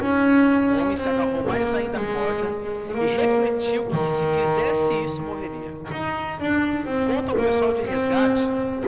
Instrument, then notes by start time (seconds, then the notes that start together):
double bass
0.00 C#4
0.97 C4
1.49 A#3
1.96 G#3
2.94 A#3
3.93 D#3
5.91 D#4
6.39 D4
6.85 C4
7.38 A#3
7.85 C4